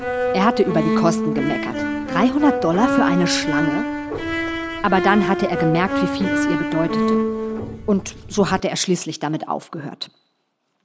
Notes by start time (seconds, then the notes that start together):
0.00 B3
0.68 A3
1.38 E4
1.73 D4
2.06 C4
2.39 B3
2.76 C#4
3.42 D4
4.18 E4
4.85 F4
5.51 B3
5.86 C#4
6.22 D4
6.88 A3